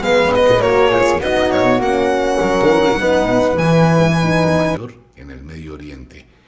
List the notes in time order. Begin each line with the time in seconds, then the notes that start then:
0.00 G#3 B3 B4 F5
0.34 D#5
0.61 A#3 F#4 A#4 C#5
0.88 F4 G#4
1.20 B3 D#4 F#4 D#5
1.51 C#5
1.79 A#3 C#4 F#5
2.39 F#3 A#4
2.97 B3 D#4 B4
3.57 E3 E4 G#5
4.19 D#4